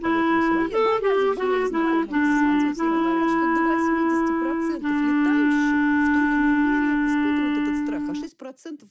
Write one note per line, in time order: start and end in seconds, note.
0.00 0.69 E4
0.70 1.01 A4
1.01 1.35 G4
1.36 1.70 F#4
1.70 2.04 E4
2.09 2.75 D4
2.75 4.81 E4
4.81 8.25 D4